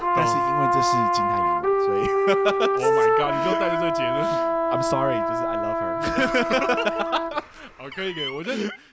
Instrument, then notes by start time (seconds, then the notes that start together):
trombone
0.00 F4
1.63 G4
2.82 A4
3.24 E4